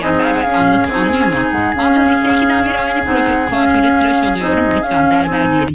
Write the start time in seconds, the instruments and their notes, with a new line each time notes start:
0.00 bassoon C4, clarinet D#4, oboe G#4, flute D#5
0.23 flute F5
0.32 flute F#5
0.42 bassoon C#4, clarinet C#4, flute F5
0.87 bassoon C4, clarinet D#4, flute G#5
1.12 clarinet C#4
1.31 clarinet D#4
1.51 bassoon G#3, flute F#5
1.74 bassoon C#4, clarinet C#4, flute F5
2.21 bassoon C#3
2.64 bassoon C#4
3.03 bassoon C4, clarinet D#4, flute F#5
3.50 clarinet C#4, bassoon C#4, flute F5
4.39 bassoon C4, clarinet D#4, flute D#5
4.82 bassoon C#4, clarinet C#4, flute F5
5.22 bassoon C4, clarinet D#4, flute G#5